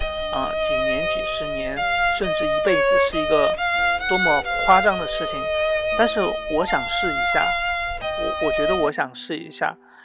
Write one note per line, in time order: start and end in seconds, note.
0.00 1.75 D#5
1.76 2.20 F5
2.23 2.66 D#5
2.66 3.10 C#5
3.12 3.56 D#5
3.57 3.99 F5
3.99 4.44 F#5
4.44 4.88 F5
4.89 6.66 D#5
6.66 8.00 F5
8.01 8.89 D#5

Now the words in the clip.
啊，几年、几十年，甚至一辈子，是一个多么夸张的事情。但是我想试一下，我我觉得我想试一下，